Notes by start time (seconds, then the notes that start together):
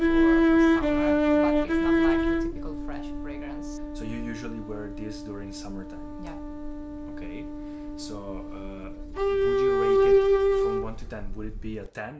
0.00 E4
0.81 D4
1.68 E4
2.50 D4
9.16 G4